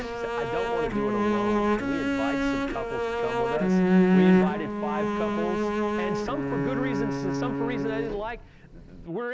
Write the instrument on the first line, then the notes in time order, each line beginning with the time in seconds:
cello
0.00 A#3
0.92 G#3
1.79 C#4
2.71 A#3
3.59 F#3
4.47 G#3
6.28 C#3